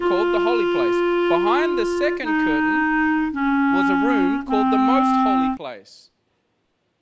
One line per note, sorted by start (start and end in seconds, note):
0.00 2.20 F4
2.22 3.32 D#4
3.32 4.43 C#4
4.46 5.57 C4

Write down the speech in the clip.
called the holy place. Behind the second curtain was a room called the most holy place